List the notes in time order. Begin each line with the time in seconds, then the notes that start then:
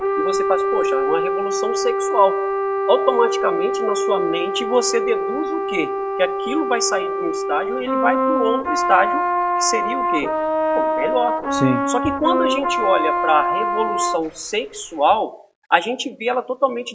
0.00 G4
7.85 C4
8.64 F4
10.24 D#4
11.44 C#4
12.21 C4
12.63 F4